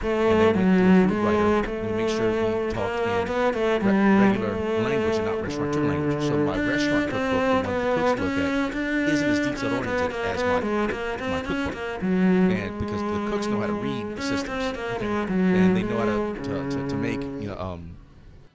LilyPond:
\new Staff \with { instrumentName = "cello" } { \time 4/4 \tempo 4 = 110 a4 fis4 gis4 a4~ | a4 ais4 b8 a8 g4 | a2 d2 | d'4 c'4 b4 cis'4 |
d'4. cis'8 b8 ais8 b8 gis8 | ais8 c'8 cis'8 ais8 fis4 gis4~ | gis2 cis'8 c'8 ais8 gis8 | fis4 gis4 cis2 | }